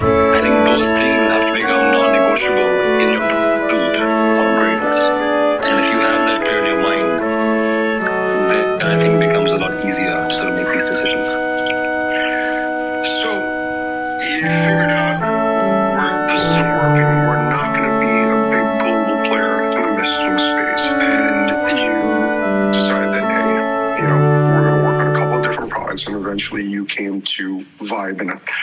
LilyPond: <<
  \new Staff \with { instrumentName = "clarinet" } { \time 4/4 \tempo 4 = 75 a'8 b'8 cis''4 fis''8 e''8 d''4 | e''8 d''8 cis''4 d''4 cis''4 | b'4 cis''4 dis''4 e''4 | fis''1~ |
fis''2 g''4 e''4 | fis''2 e''2~ | e''4 fis''2. | e''2 d''2 | }
  \new Staff \with { instrumentName = "trumpet" } { \time 4/4 e'4 a'4 cis''4 b'4~ | b'4 a'4. gis'8 a'4 | gis'4 a'2 b'4~ | b'1~ |
b'2. a'4~ | a'1~ | a'2. b'4~ | b'4 a'2. | }
  \new Staff \with { instrumentName = "horn" } { \time 4/4 cis'8 d'8 e'4 cis'4 fis'4 | e'2 d'4 e'4~ | e'2 fis'4 gis'4 | dis'1~ |
dis'2 d'4 cis'4 | d'2 cis'2~ | cis'4 d'2.~ | d'4 cis'4 fis'2 | }
  \new Staff \with { instrumentName = "double bass" } { \time 4/4 a2 ais4 b8 a8 | gis4 a4 b4 cis'8 d'8 | e'8 gis8 a4 fis4 e4 | b1~ |
b2 e4 a8 g8 | fis8 e8 d4 a2~ | a4 d'4 cis'4 b8 a8 | g4 a4 d2 | }
>>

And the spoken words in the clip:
I think those things have to become non-negotiable in your pursuit of greatness. And if you have that clear in your mind, then I think it becomes a lot easier to sort of make these decisions. So you figured out we're, this isn't working. We're not going to be a big global player in the messaging space. And you decided that, hey, you know, we're going to work on a couple of different products. And eventually you came to Vibe and